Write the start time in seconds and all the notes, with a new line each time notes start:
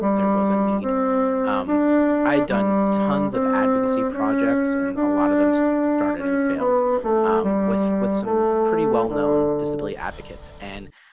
0.00 G3
0.81 C4
1.66 D4
2.48 G3
3.31 C4
4.12 C#4
4.95 D4
6.18 C#4
6.57 B3
7.03 A3
7.42 G3
8.24 A3
9.08 D3